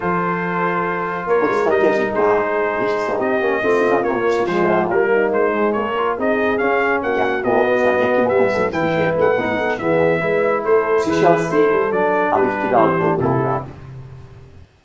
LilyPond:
<<
  \new Staff \with { instrumentName = "trumpet" } { \time 4/4 \tempo 4 = 141 c''2. cis''4 | dis''4 c''2~ c''8 dis''8~ | dis''4. cis''4 c''4 ais'8~ | ais'8 c''4 cis''4 dis''4 f''8~ |
f''8 fis''4 dis''2 e''8~ | e''8 g''4 fis''4. e''4~ | e''4 c''4 b'4 c''4 | d''4 b'4 c''4 a'4 | }
  \new Staff \with { instrumentName = "horn" } { \time 4/4 a'2. ais'4~ | ais'4 gis'2~ gis'8 g'8~ | g'8 f'2.~ f'8 | dis'4. ais'4 gis'4.~ |
gis'8 fis'2. g'8 | a'8 b'2 a'8 gis'4 | b'4 a'4 gis'4 a'4~ | a'4 g'2. | }
  \new Staff \with { instrumentName = "trombone" } { \time 4/4 f'1 | dis'1 | cis'8 c'4 ais4 gis4 ais8~ | ais4 gis4 f'8 dis'4 cis'8~ |
cis'4. b2~ b8~ | b8 e'4. dis'4 b4 | e'1 | d'2 c'8 d'8 e'4 | }
  \new Staff \with { instrumentName = "tuba" } { \time 4/4 f2. ais8 gis8 | g4 gis2~ gis8 c'8 | ais8 a4 ais4 f4 g8~ | g8 gis4 ais4 c'4 cis'8~ |
cis'8 ais4 b2 g8 | fis8 e4 a8 b4 e4 | gis4 a4 e4 a8 g8 | fis4 g4 e4 c4 | }
>>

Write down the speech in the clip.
V podstatě říká, víš co, ty jsi za mnou přišel jako za někým, o kom si myslíš, že je dobrý učitel. Přišel si, abych ti dal dobrou radu.